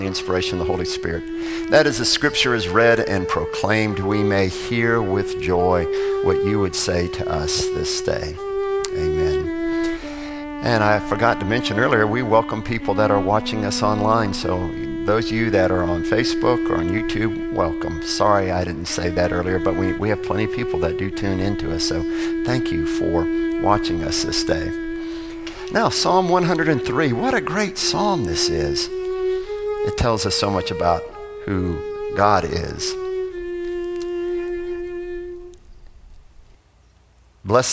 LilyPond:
\new Staff \with { instrumentName = "viola" } { \time 4/4 \tempo 4 = 54 fis'4 e'4 a'4. g'8 | fis'4 g'4 fis'4. g'8 | fis'8 e'8 d'2~ d'8 cis'8 | b4 e'2.~ |
e'4 dis'8 e'8 fis'4 e'4~ | e'2. fis'4~ | fis'4 f'4 fis'8 gis'8 ais'4 | gis'4. fis'8 f'2 | }